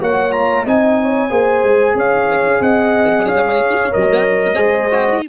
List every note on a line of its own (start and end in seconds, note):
0.00 0.65 A#3
0.00 0.32 F#4
0.00 0.65 C#5
0.00 0.32 F#5
0.32 0.64 F4
0.32 0.64 A#5
0.65 1.30 C4
0.65 1.29 D#4
0.65 0.98 D#5
0.65 1.98 G#5
1.01 1.29 C#5
1.29 1.63 A#3
1.29 3.90 G#4
1.29 1.95 C5
1.63 1.94 G#3
1.94 2.60 C#4
1.94 2.61 C#5
1.94 2.62 F5
2.60 3.25 C4
2.60 3.26 D#5
2.60 3.27 F#5
3.25 3.90 C#4
3.25 4.55 C#5
3.25 3.93 F5
3.90 4.57 F#3
3.90 4.55 A#4
3.90 5.22 D#5
4.55 5.22 G#3
4.55 4.88 G#4
4.55 5.21 C5
4.90 5.22 F#4